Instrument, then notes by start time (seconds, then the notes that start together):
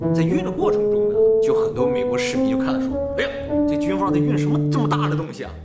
tuba
0.01 E3
0.28 F#3
0.60 G#3
1.13 A3
1.77 B3
2.34 C4
2.90 C#4
3.48 D4
4.06 D3